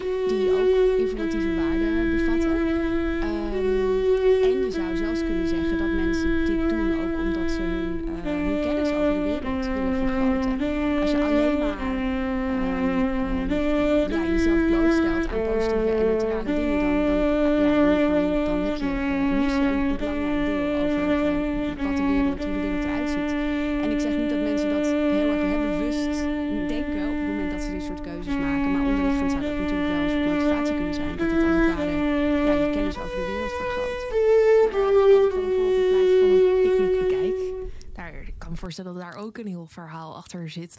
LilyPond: \new Staff \with { instrumentName = "viola" } { \time 4/4 \tempo 4 = 51 fis'4 e'2 fis'4 | e'2. d'4 | c'4 d'4 c'4. d'8 | e'4 a4 d'2 |
cis'4 d'4. cis'8 d'4~ | d'1 | cis'4 d'4. e'8 d'4 | b'4 a'8 g'8 fis'2 | }